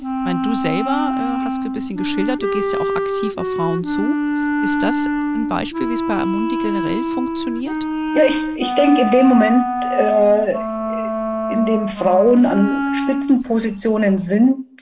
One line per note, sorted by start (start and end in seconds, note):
0.00 1.90 C4
1.93 2.39 D4
2.39 3.34 G4
3.34 3.81 F#4
3.81 5.71 D4
5.71 7.61 E4
7.64 8.57 D#4
8.57 10.48 B3
10.50 11.93 A3
11.93 12.41 G#3
12.41 13.36 C#4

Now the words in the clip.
Ich meine, du selber äh, hast ein bisschen geschildert, du gehst ja auch aktiv auf Frauen zu. Ist das ein Beispiel, wie es bei Amundi generell funktioniert? Ja, ich, ich denke, in dem Moment, äh, in dem Frauen an Spitzenpositionen sind,